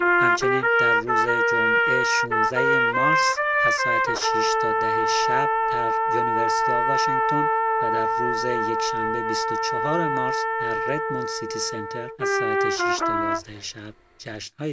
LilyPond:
\new Staff \with { instrumentName = "trumpet" } { \time 4/4 \tempo 4 = 143 f'4 g'8 ais'4 a'8 ais'4~ | ais'4. a'8 ais'4 c''4 | d''4 c''8. ais'16 a'2~ | a'1~ |
a'1~ | a'1~ | a'1~ | a'4 g'4. f'8 e'4 | }